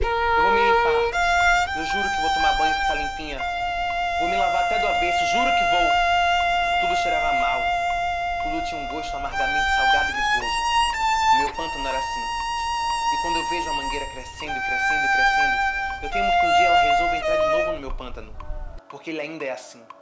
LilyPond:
\new Staff \with { instrumentName = "violin" } { \time 4/4 \tempo 4 = 108 ais'2 f''4 g''4~ | g''2 f''2~ | f''1~ | f''1~ |
f''8. g''4. gis''8 ais''4 a''16~ | a''8. ais''2.~ ais''16~ | ais''2 g''2~ | g''4 f''2 dis''4 | }